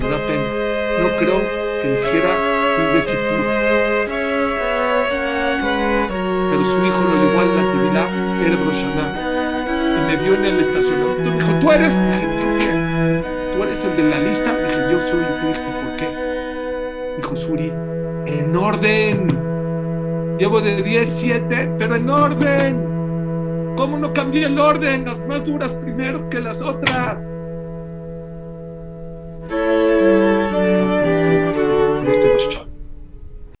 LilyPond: <<
  \new Staff \with { instrumentName = "violin" } { \time 4/4 \tempo 4 = 59 dis''2 e''4 dis''4 | e''4 fis''4 cis''2 | fis''2. gis''4~ | gis''4 fis''2.~ |
fis''4 e''2.~ | e''1~ | e''1~ | e''4 cis''4 d''4 a'8 b'8 | }
  \new Staff \with { instrumentName = "violin" } { \time 4/4 c''2 cis''4 c''4 | cis''4. b'8 ais'2~ | ais'4 b'2.~ | b'1~ |
b'1~ | b'1~ | b'1~ | b'4 a'4. g'8 fis'8 gis'8 | }
  \new Staff \with { instrumentName = "viola" } { \time 4/4 gis'1~ | gis'4 cis'4 fis'2 | cis'4 dis'8 e'8 fis'4. e'16 dis'16 | e'4 dis'2.~ |
dis'4 gis'2.~ | gis'1~ | gis'1~ | gis'4 e'4 d'2 | }
  \new Staff \with { instrumentName = "cello" } { \time 4/4 gis2 cis'4 gis4 | cis'8 b8 ais8 gis8 fis2~ | fis4 b8 cis'8 dis'8 b8 e8 fis8 | gis8 e8 b2.~ |
b4 e2.~ | e1~ | e1~ | e4 a8 g8 fis8 e8 d4 | }
>>